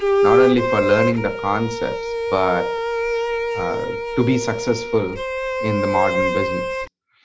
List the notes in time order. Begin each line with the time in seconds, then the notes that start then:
0.00 G4
0.57 C5
1.16 A#4
5.15 C5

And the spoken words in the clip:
not only for learning the concepts, but uh, to be successful in the modern business.